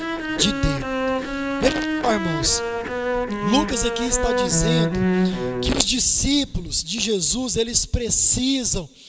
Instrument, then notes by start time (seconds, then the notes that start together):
cello
0.00 E4
0.19 D#4
0.42 C#4
0.81 C4
1.24 C#4
1.64 D#4
2.06 E4
2.44 A#3
2.87 B3
3.27 G#3
3.70 A#3
4.09 B3
4.50 E3
4.91 F#3
5.32 B2